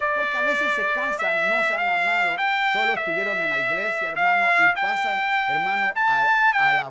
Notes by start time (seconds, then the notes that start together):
0.00 D5
1.18 E5
1.77 F5
2.37 G5
2.96 E5
4.15 F5
4.75 G5
5.95 A5
6.53 G5